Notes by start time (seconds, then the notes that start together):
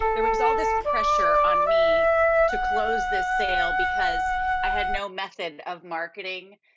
0.00 A4
0.84 D5
1.66 E5
2.48 F#5